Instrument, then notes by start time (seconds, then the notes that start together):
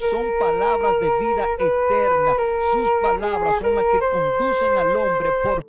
flute
0.00 A#4
1.58 B4
2.37 A#4
3.19 G#4
3.62 A#4
4.00 C5